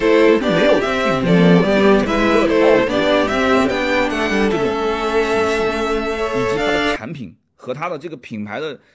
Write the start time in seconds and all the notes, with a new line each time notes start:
0.00 A3 E4 A4 C5
0.40 B3 D4 G4 D5
0.81 C4 E5
1.23 F3 A4 D5
1.63 G3 B3 G4
2.04 G#3 E4 B4 E5
2.47 A3 A4 C5
2.87 B3 D4 G4 D5
3.27 C4 E5
3.69 B3 D4 G5
4.09 A3 A4 F#5
4.30 G3
4.51 A3 C#4 E5
6.16 A4 C#5
6.56 D4 D5 F5